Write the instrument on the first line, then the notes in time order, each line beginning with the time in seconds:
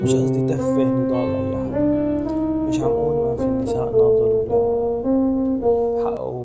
tuba
0.02 C3
0.57 C4
1.71 D4
2.25 D#4
2.81 A#3
3.38 C4
3.67 A#3
3.91 A3
4.49 A#3
5.03 C4
5.62 A#3